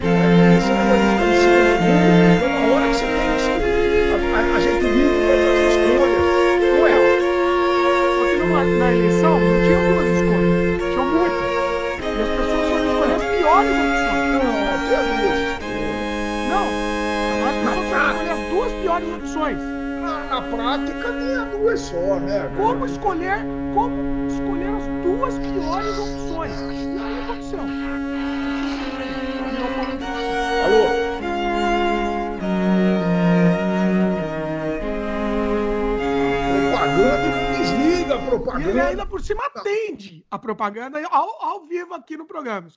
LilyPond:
<<
  \new Staff \with { instrumentName = "violin" } { \time 4/4 \tempo 4 = 50 f''1 | dis''4 cis''8 c''8 cis''4 c''4~ | c''4 cis''4 dis''4 f''4 | g''4 gis''2. |
f''1~ | f''1~ | f''4 fis''4 f''4 dis''4~ | dis''2 f''2 | }
  \new Staff \with { instrumentName = "violin" } { \time 4/4 a'8 ais'8 c''8 a'8 ais'4 gis'8 ais'8 | c''4 ais'8 a'8 ais'4 a'4~ | a'4 ais'4 gis'2 | ais'4 c''2. |
gis'1~ | gis'1~ | gis'4 ais'4 f'4 ais'4~ | ais'4 gis'2. | }
  \new Staff \with { instrumentName = "viola" } { \time 4/4 c'4 f'8 dis'8 cis'8 dis'8 f'4~ | f'1~ | f'2 dis'4 cis'4~ | cis'4 dis'2. |
cis'1~ | cis'1~ | cis'1~ | cis'4 c'4 cis'4 c'4 | }
  \new Staff \with { instrumentName = "cello" } { \time 4/4 f8 g8 a8 f8 ais8 c'8 cis'4 | a4 ais2 f4~ | f4 ais4 c'4 cis'4 | ais4 gis2. |
cis'2 cis2~ | cis2. cis'4 | c'4 ais4 gis4 fis8 f8 | fis8 dis8 gis4 cis2 | }
>>